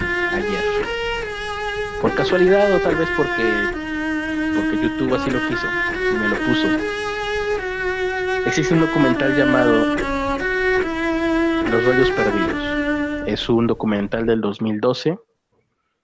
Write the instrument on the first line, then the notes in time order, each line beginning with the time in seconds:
cello
0.00 F4
0.40 G#4
0.83 A#4
1.22 G#4
2.08 G4
2.30 F4
2.47 G4
2.93 F4
3.73 D#4
5.10 C#4
5.31 D#4
5.52 F4
5.94 F#4
6.15 F4
6.37 D#4
6.78 G#4
7.58 F#4
8.75 E4
9.14 D4
10.00 C#4
10.40 F#4
10.82 E4
11.68 F#4
12.09 G4
12.29 E4
12.51 D4